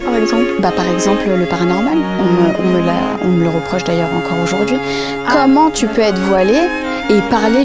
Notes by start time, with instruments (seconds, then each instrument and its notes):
0.00 cello C#4, viola F4, violin G#4 C#5
0.65 cello C4, viola D#4, violin D#5
1.27 cello C#4, viola C#4, violin F5
1.89 cello F#3, violin A#4 D#5
2.53 cello G#3, viola C4, violin G#4
3.16 cello C#3, viola C#4, violin F5
5.77 cello C#4
6.05 violin F#5
6.37 cello C4, viola D#4, violin G#5
6.84 violin F5
7.00 cello A#3, viola C#4, violin A#4
7.32 violin F#5